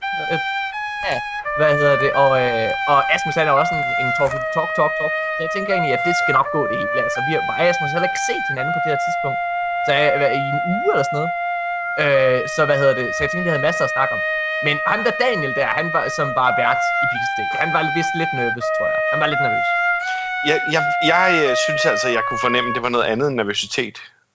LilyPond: \new Staff \with { instrumentName = "trumpet" } { \time 4/4 \tempo 4 = 84 g''4 gis''4 d''4 g''4~ | g''4 f''4 dis''2 | f''4 d''4 g''2 | f''1~ |
f''4 dis''2.~ | dis''2. f''4 | g''2 dis''4 f''4 | fis''4 f''4 dis''4 cis''4 | }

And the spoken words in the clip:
Ja. Ja, hvad hedder det? Og, øh, og Asmus han er også en, en talk, talk, talk, talk. Så jeg tænker egentlig, at det skal nok gå det hele. Altså, vi har og Asmus heller ikke set hinanden på det her tidspunkt. Så øh, hvad, i en uge eller sådan noget. Øh, så hvad hedder det? Så jeg tænkte, vi havde masser at snakke om. Men ham der Daniel der, han var, som var vært i Pixel TV, han var vist lidt nervøs, tror jeg. Han var lidt nervøs. Jeg, jeg, jeg øh, synes altså, jeg kunne fornemme, at det var noget andet end nervøsitet.